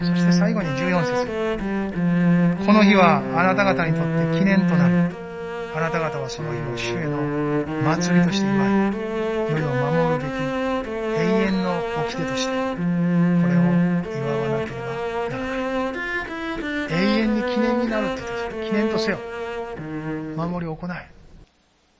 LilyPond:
\new Staff \with { instrumentName = "cello" } { \time 4/4 \tempo 4 = 94 f4 c'8 b8 a8 g8 f4 | g4 c4 e4 f4 | ais2 ais,4 d4 | dis8 f8 g4 a4 b4 |
c'4 a4 ais4 c'4 | f2 a4 ais4 | c'4 f'8 e'8 d'8 c'8 b4 | c'8 ais8 a4 ais4 dis4 | }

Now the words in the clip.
そして最後に14節 この日はあなた方にとって記念となる。あなた方はその日を主への祭りとして祝い、世々守るべき永遠の掟として、これを祝わなければならない。永遠に記念になるって言ってるんですよ。記念とせよ。守りを行い。で